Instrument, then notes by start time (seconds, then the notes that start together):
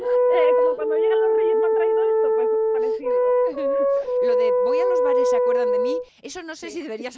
horn
0.00 B4
0.77 A4
3.02 B4
3.53 C#5
4.04 B4